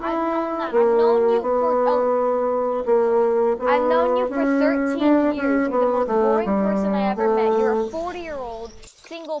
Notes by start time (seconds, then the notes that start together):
0.00 E4
0.71 A#3
1.41 B3
2.85 A#3
3.58 B3
4.29 C#4
4.98 D4
5.36 C#4
5.70 B3
6.06 A3
6.45 G3
7.15 A3